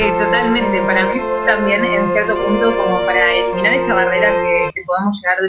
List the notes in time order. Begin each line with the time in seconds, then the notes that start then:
0.00 F3 F4 A4 C5
0.57 G3 A#4
1.16 A3 C5
1.77 F3
2.35 A#3 D5
2.96 A#4
3.52 F3 C5
4.11 A4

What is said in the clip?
totalmente. Para mí también, en cierto punto, como para eliminar esa barrera que, podamos llegar de